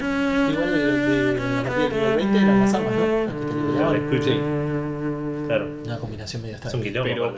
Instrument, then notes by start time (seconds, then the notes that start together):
cello
0.00 C#4
0.53 D4
1.38 C#4
1.67 B3
1.90 A3
2.20 G3
2.74 A3
3.28 D3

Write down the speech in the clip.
Igual el de, a partir del nivel 20 eran las armas, ¿no? Las que te. Equipment. sí, Claro. Una combinación medio Es extraña. un quilombo. pero aparte.